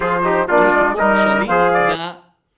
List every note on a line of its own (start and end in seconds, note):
0.00 0.48 F3
0.00 0.22 F4
0.00 0.22 G#4
0.00 0.49 C5
0.23 0.48 D#4
0.23 0.47 G4
0.47 0.71 A#3
0.47 0.97 D4
0.47 0.96 F4
0.47 0.95 D5
0.71 0.96 G#3
0.95 1.48 G3
0.95 1.47 D#4
0.95 1.47 A#4
0.95 1.45 D#5
1.46 1.95 F3
1.46 1.95 G#4
1.46 1.72 C5
1.46 1.95 F5
1.73 1.95 D5